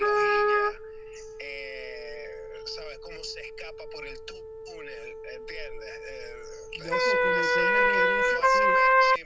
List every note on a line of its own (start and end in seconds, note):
0.00 0.73 G#4
0.73 6.90 A4
6.90 8.40 B4
8.42 9.16 C5